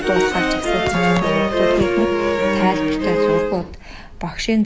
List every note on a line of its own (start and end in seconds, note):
0.00 0.30 D#4
0.00 0.31 F#4
0.00 0.31 A#4
0.00 0.59 F#5
0.30 0.60 C4
0.30 0.62 D#4
0.30 0.91 D#5
0.63 0.92 A3
0.63 0.78 F4
0.63 1.21 F5
0.79 0.93 F#4
0.92 1.22 F3
0.92 1.23 G#4
0.92 1.50 C#5
1.21 1.51 G3
1.21 1.51 A#4
1.21 1.79 D#5
1.50 1.78 A3
1.50 2.37 F4
1.50 1.79 C5
1.78 2.08 A#3
1.78 2.98 A#4
1.78 2.98 C#5
2.09 2.38 G#3
2.37 2.70 G3
2.37 3.56 D#4
2.72 3.00 D#3
2.99 3.60 G#3
2.99 3.60 G#4
2.99 3.58 C5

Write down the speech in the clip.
дуулахаар жагсаж зогссон хүүхдүүд гэх мэт тайлбартай зургууд багшийн